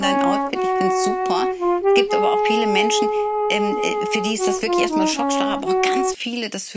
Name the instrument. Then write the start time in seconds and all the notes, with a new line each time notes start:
saxophone
0.00 C#4
0.52 F#4
1.55 F4
1.81 G4
2.06 G#4
4.34 F#4
4.63 F4
4.88 D#4
5.13 C#4
5.62 F#4